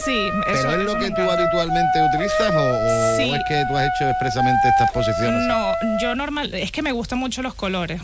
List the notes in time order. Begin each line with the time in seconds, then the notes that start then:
0.00 D#5
1.10 E5
1.66 F#5
2.18 D#5
2.71 E5
3.29 F#5
4.36 G5
4.92 E5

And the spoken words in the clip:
Sí, eso- Pero es lo eso que tú habitualmente utilizas o, o Sí. es que tú has hecho expresamente esta exposición? así? No, yo normal, es que me gustan mucho los colores.